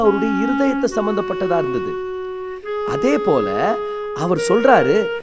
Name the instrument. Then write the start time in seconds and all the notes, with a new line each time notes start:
clarinet
0.02 C#4
0.88 F#4
2.62 G#4
4.34 A#4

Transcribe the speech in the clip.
அவருடைய இருதயத்தை சம்மந்தப்பட்டதாக இருந்தது. அதே போல் அவர் சொல்கிறாரு